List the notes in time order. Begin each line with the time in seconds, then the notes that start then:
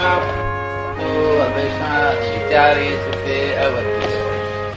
0.00 C#4 F4 G#4 C#5
0.94 C4 D#4 D#5
1.89 A#3 A#4 C#5 F5
2.38 G#3
2.86 F#3 D#5
3.81 G#3 G#4 C5